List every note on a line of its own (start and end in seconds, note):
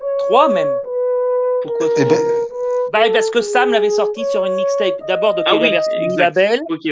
0.00 0.83 C#5
0.83 1.66 B4
1.66 2.49 A#4
2.50 2.91 B4
2.93 3.34 A4
3.36 4.16 G#4
4.16 4.99 C#5
5.00 6.23 D#5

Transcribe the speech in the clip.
trois même. Pourquoi eh trois ben, Bah, parce que Sam l'avait sorti sur une mixtape. D'abord, donc, Ah oui, la version. Label,